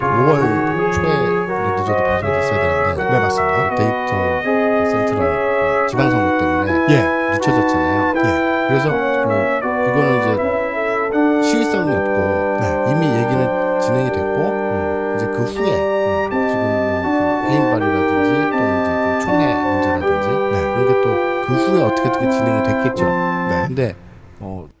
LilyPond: <<
  \new Staff \with { instrumentName = "trumpet" } { \time 4/4 \tempo 4 = 81 cis''2~ cis''8 dis''8 e''4 | fis''8 e''8 dis''2 e''4 | fis''4 gis''4 a''4 g''4 | fis''8 e''8 d''4 e''4 fis''4 |
g''1~ | g''4 ais''4 a''2 | g''4 a''2 g''4~ | g''2. a''4 | }
  \new Staff \with { instrumentName = "horn" } { \time 4/4 gis'2 ais'8 c''8 cis''4 | ais'4 b'4 dis''4 cis''4 | b'1 | cis''4 b'4. a'4. |
b'4 c''8 ais'8 c''4 ais'4~ | ais'4 d''4 dis''4 d''8 c''8 | ais'4 dis''4 d''8 c''8 b'4~ | b'4 c''2. | }
  \new Staff \with { instrumentName = "trombone" } { \time 4/4 f'8 fis'8 gis'4 fis'4 gis'4 | fis'2 gis'2 | fis'4 e'4 fis'4 e'4 | cis'4 fis'4 e'4 d'4~ |
d'1~ | d'4 g'2 fis'4 | g'2 fis'4 g'4~ | g'4. f'8 e'4 c'4 | }
  \new Staff \with { instrumentName = "tuba" } { \time 4/4 cis8 dis8 f4 fis4 cis4 | fis4 b4 c'4 cis'4 | dis'4 e'4 dis'4 e'4 | ais4 b4 cis'4 d'4 |
g2 fis4 g4~ | g2 c'4 d'8 dis'8~ | dis'8 d'8 c'4 d'4 g4 | g'8 f'8 e'4 c'4 f4 | }
>>